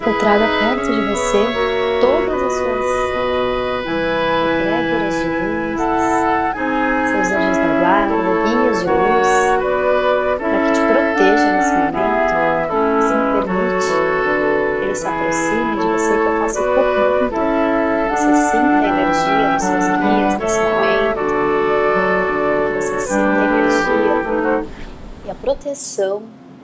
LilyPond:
<<
  \new Staff \with { instrumentName = "flute" } { \time 4/4 \tempo 4 = 78 e''2. dis''4~ | dis''4 gis''2~ gis''8 fis''8~ | fis''8 gis''4 e''4 cis''4 fis''8~ | fis''8 d''4 e''4 fis''4 e''8~ |
e''8 a'8 b'8 cis''4 b'4.~ | b'8 cis''4 d''4 e''4 fis''8~ | fis''8 g''4 fis''4 e''4 d''8~ | d''4. cis''8 b'4 a'8 b'16 c''16 | }
  \new Staff \with { instrumentName = "oboe" } { \time 4/4 b'4 cis''2 b'4~ | b'2.~ b'8 a'8~ | a'8 gis'2 a'4 cis''8~ | cis''8 b'4 a'2 gis'8~ |
gis'8 e'4 a'2 gis'8~ | gis'8 a'4 b'4 a'4.~ | a'8 e''4 a'8 b'8 cis''4 a'8~ | a'2 g'4.~ g'16 fis'16 | }
  \new Staff \with { instrumentName = "clarinet" } { \time 4/4 gis'2 fis'2~ | fis'4 e'2.~ | e'8 dis'4 e'2 fis'8~ | fis'4. e'4 d'8 cis'8 b8~ |
b8 cis'4 fis'2 e'8~ | e'4. fis'4 e'4 d'8~ | d'4 cis'8 d'4 a'8 g'8 fis'8~ | fis'2 d'4 e'8 dis'8 | }
  \new Staff \with { instrumentName = "bassoon" } { \time 4/4 e'8 dis'8 cis'8 b8 ais4 b4 | b,4 e2~ e8 e'8~ | e'8 c'4 cis'4 a4 ais8~ | ais8 b4 cis'4 d'4 e'8 |
e8 a8 gis8 fis8 e8 d4 e8~ | e8 a4 b4 cis'4 d'8~ | d'8 e4 fis8 g8 a4 d8~ | d8 fis8 d4 g8 a8 b8 a8 | }
>>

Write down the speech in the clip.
que eu traga perto de você todas as suas egrégoras de luzes, seus anjos da guarda, guias de luz, para que te proteja nesse momento. Você me permite que eles se aproximem de você, que eu faça o comando para que você sinta a energia dos seus guias nesse momento, para que você sinta a energia e a proteção